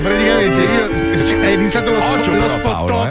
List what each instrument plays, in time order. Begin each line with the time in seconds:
0.00 cello B3, viola D4, violin G4 D5
0.43 viola C4, cello C4, violin E5
0.65 viola D4, violin F5
0.85 cello C#4, viola E4, violin A4 G5
1.71 viola D4, cello D4, violin F5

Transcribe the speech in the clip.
Praticamente Sì. io è iniziato lo, sfo- lo però, sfottò eh.